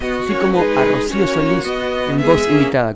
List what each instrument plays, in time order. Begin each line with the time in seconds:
0.00 cello B3, viola B3, violin F#4 D#5
0.28 cello A#3, viola C#4, violin C#5
0.52 cello G#3, viola D#4, violin G#4 B4
1.07 cello A#3, viola C#4, violin F#4 C#5
1.63 viola B3, cello B3, violin D#5
2.17 cello G#3, violin G#4 E5
2.48 cello A#3, viola C#4